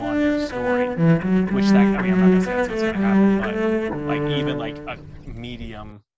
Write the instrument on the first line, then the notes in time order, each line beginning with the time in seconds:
cello
0.00 D4
0.51 B3
0.97 E3
1.22 F#3
1.49 G3
1.98 F#3
2.44 B3
2.69 A3
2.94 G3
3.42 A3
3.91 D3